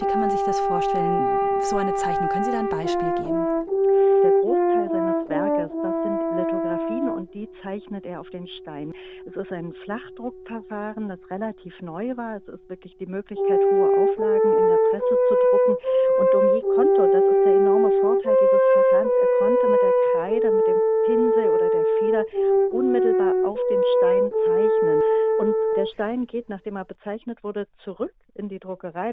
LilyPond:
\new Staff \with { instrumentName = "horn" } { \time 4/4 \tempo 4 = 74 g'2.~ g'8 f'8 | e'8 g'4 f'8 e'8 d'8 e'4~ | e'4 fis'2.~ | fis'1~ |
fis'8 g'4 a'4 b'4 c''8~ | c''8 g'2 c''4 b'8~ | b'4 a'2~ a'8 g'8 | fis'4 b'4 a'2 | }